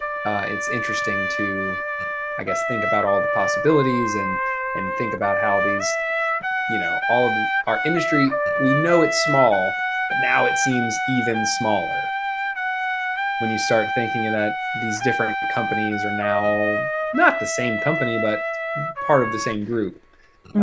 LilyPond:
\new Staff \with { instrumentName = "trumpet" } { \time 4/4 \tempo 4 = 98 d''1 | e''4 d''4 c''2~ | c''8 d''4 e''4 fis''4 g''8~ | g''8 fis''8 e''8 d''4 e''4 fis''8~ |
fis''8 g''4 fis''4 g''4.~ | g''8 fis''4 g''2 fis''8~ | fis''8 g''4. fis''8 dis''4. | e''2. cis''4 | }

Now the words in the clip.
uh, it's interesting to i guess think about all the possibilities and and think about how these you know all of our industry we know it's small but now it seems even smaller. When you start thinking that these different companies are now not the same company but part of the same group mm-hmm.